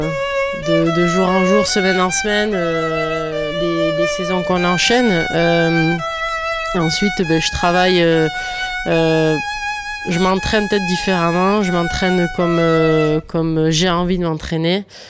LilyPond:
\new Staff \with { instrumentName = "violin" } { \time 4/4 \tempo 4 = 145 cis''4. d''8 e''4 cis''4 | fis''4 g''8 fis''8 e''2 | d''2. g''4 | fis''4 g''4. e''4.~ |
e''8 fis''4 gis''2 fis''8~ | fis''4. gis''2~ gis''8~ | gis''8 fis''8 gis''2. | fis''2 e''2 | }